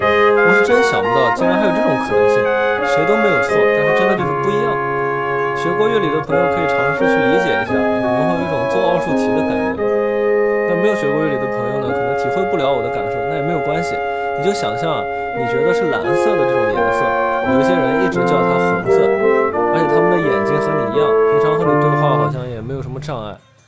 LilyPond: <<
  \new Staff \with { instrumentName = "trumpet" } { \time 4/4 \tempo 4 = 86 dis''8 f''8 fis''8 ais''8 gis''4. fis''8 | f''4 dis''4 cis''2~ | cis''4 f''4 g''4 gis''4~ | gis''2 dis''2~ |
dis''4 f''2.~ | f''2. gis''4 | g''2 f''4 e''4 | d''2 cis''4 d''4 | }
  \new Staff \with { instrumentName = "horn" } { \time 4/4 c''4 ais'4 dis''4 c''4 | cis''4 c''4 gis'2~ | gis'4 cis''2 dis''4 | cis''4 gis'8 ais'8 c''2~ |
c''4 cis''2.~ | cis''2. c''4 | cis''4 c''8 ais'8 a'4 g'4 | f'4 ais'4 a'2 | }
  \new Staff \with { instrumentName = "trombone" } { \time 4/4 gis'4 fis'8 f'8 dis'4 gis'4~ | gis'4. fis'8 f'2~ | f'4 gis'4 ais'4 gis'8 fis'8 | e'4 dis'4 gis'2~ |
gis'1~ | gis'2 ais'4 gis'4 | f'4 e'4 c'4 ais8 c'8 | d'4 e'2 f'4 | }
  \new Staff \with { instrumentName = "tuba" } { \time 4/4 gis4 ais4 c'4 gis4 | cis'4 gis4 cis2~ | cis4 cis'4 c'8 ais8 c'4 | cis'8 ais8 c'4 gis2~ |
gis4 cis'2.~ | cis'2 ais4 f'4 | ais4 c'4 f4 g8 a8 | ais8 a8 g4 a4 d4 | }
>>